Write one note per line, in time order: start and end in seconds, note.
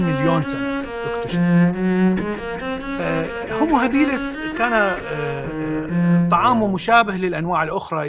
0.00 0.42 C4
0.42 0.84 C#4
0.84 1.27 A#3
1.31 1.73 F3
1.73 2.17 F#3
2.19 2.37 G#3
2.37 2.59 A#3
2.60 2.81 C4
2.81 3.02 C#4
3.02 3.24 C4
3.25 3.47 A#3
3.47 3.69 A3
3.70 3.92 A#3
3.92 4.13 C4
4.13 4.34 C#4
4.34 4.55 D#4
4.55 4.98 F4
5.00 5.43 A#3
5.44 5.88 D#3
5.89 6.32 F3
6.32 6.76 A#2